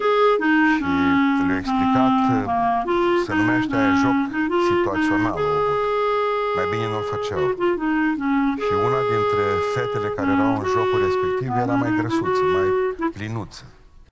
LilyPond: \new Staff \with { instrumentName = "clarinet" } { \time 4/4 \tempo 4 = 147 gis'4 dis'4 cis'2 | c'2 ais4 f'4 | dis'4 cis'4. dis'8 f'4 | dis'4 gis'2.~ |
gis'2 fis'8 f'8 dis'4 | cis'4 gis'2.~ | gis'4 cis'4 fis'2 | b8 cis'8 dis'8 e'8 fis'4.~ fis'16 e'16 | }